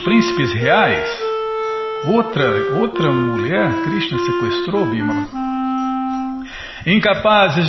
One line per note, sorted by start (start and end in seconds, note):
0.00 0.57 F4
0.57 1.16 A#4
1.18 2.35 A4
2.36 2.91 G4
2.91 3.50 F4
3.52 4.09 E4
4.09 4.68 F4
4.71 4.96 E4
4.96 5.25 D4
5.31 6.49 C4